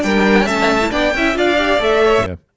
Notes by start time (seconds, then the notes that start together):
0.00 G3 D4 A#4 G5
0.45 A3 C#4 E5 A5
0.81 E4
0.90 B3 D4 D5 G5
1.14 C#4 E4 E5
1.34 D4 F4 D5 F5
1.57 G4
1.78 A3 A4 E5
2.03 C#5